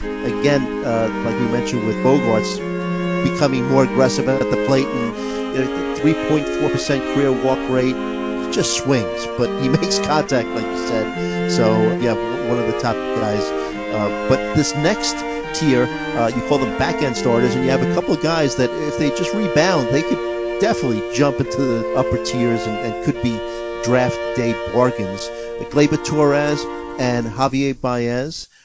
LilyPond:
<<
  \new Staff \with { instrumentName = "violin" } { \time 4/4 \tempo 4 = 70 gis'4 ais'4 c''4 cis''4 | ais'4 c''8 cis''8 dis''2~ | dis''2 d''4 dis''4 | f''2 d''4 dis''4 |
f''2 g''4 f''4~ | f''4 d''2.~ | d''4 c''4 f''4 d''4~ | d''2 ais'2 | }
  \new Staff \with { instrumentName = "violin" } { \time 4/4 dis'2. f'4~ | f'8 dis'4. gis'2 | g'4 f'2 g'4 | f'4 a'4 ais'8 gis'8 g'4 |
c''4 ais'2 c''8 ais'8 | a'4 ais'2.~ | ais'4 c''2 ais'4~ | ais'2 f'2 | }
  \new Staff \with { instrumentName = "viola" } { \time 4/4 c'4 ais4 gis2 | ais4 gis8 ais8 c'8 cis'8 dis'8 f'8 | dis'8 cis'8 c'4 ais2 | c'4 f'2 dis'4~ |
dis'4 d'4 dis'8 d'8 c'4 | f'1~ | f'1~ | f'2 d'2 | }
  \new Staff \with { instrumentName = "cello" } { \time 4/4 gis4 g4 fis4 f4 | g4 gis4. ais8 c'8 cis'8 | c'8 ais8 gis4 ais4 g4 | a4 f4 ais4 c'8 ais8 |
gis4 ais4 dis4 a4 | g8 f8 ais2.~ | ais4 a2 ais4~ | ais1 | }
>>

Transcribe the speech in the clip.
again, uh, like we mentioned with Bogaerts, becoming more aggressive at the plate and you know, the 3.4% career walk rate. Just swings, but he makes contact, like you said. So, yeah, w- one of the top guys. Uh, but this next tier, uh, you call them back end starters, and you have a couple of guys that if they just rebound, they could definitely jump into the upper tiers and, and could be draft day bargains. Gleyber Torres and Javier Baez